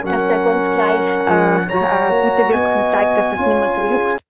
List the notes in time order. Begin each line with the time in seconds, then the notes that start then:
0.00 F#3 C#4 A#4 F#5
1.26 F3
1.66 F#3 C#5 A#5
1.73 F#4
2.08 A#3
2.51 B3 D#5 G#5
3.36 C#4 F4 C#5
3.77 G#4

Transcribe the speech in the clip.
dass der ganz gleich äh, äh, gute Wirkung zeigt, dass es nicht mehr so juckt.